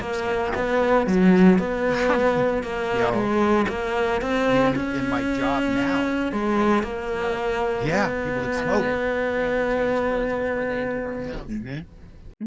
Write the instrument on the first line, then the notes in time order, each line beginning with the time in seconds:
cello
0.00 A#3
0.55 B3
1.06 F#3
1.58 B3
2.63 A#3
3.13 G#3
3.68 A#3
4.21 C4
4.75 C#4
6.32 G#3
6.83 A#3
7.90 B3